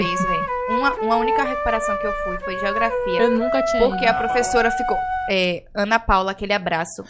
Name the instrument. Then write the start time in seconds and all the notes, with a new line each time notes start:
flute
0.00 C#5
0.47 B4
0.97 A4
1.43 D5
2.41 C#5
2.89 B4
3.38 E5
3.89 F#5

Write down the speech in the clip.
vez, velho. Uma, uma única recuperação que eu fui foi geografia. Eu nunca tinha Porque ido. a professora ficou. é, Ana Paula, aquele abraço.